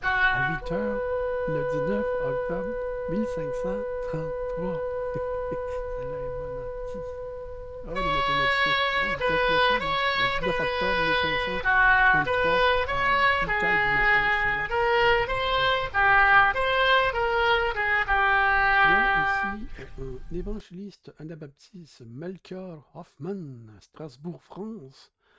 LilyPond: \new Staff \with { instrumentName = "oboe" } { \time 4/4 \tempo 4 = 98 fis'4 b'2.~ | b'1~ | b'1~ | b'4 cis''2 b'4 |
cis''4 b'2 fis'4 | b'4 cis''4 gis'2 | ais'4 c''4 g'4 c''4 | ais'4 gis'8 g'2~ g'8 | }